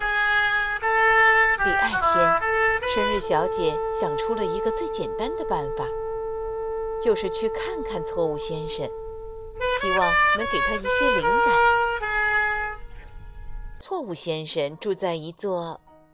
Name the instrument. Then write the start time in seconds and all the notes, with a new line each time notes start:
oboe
0.00 G#4
0.82 A4
1.58 G4
1.92 F#4
2.01 E4
2.40 A4
2.81 B4
3.21 A4
9.59 B4
9.79 C#5
10.00 D5
10.39 C#5
10.84 B4
11.22 A#4
12.00 G#4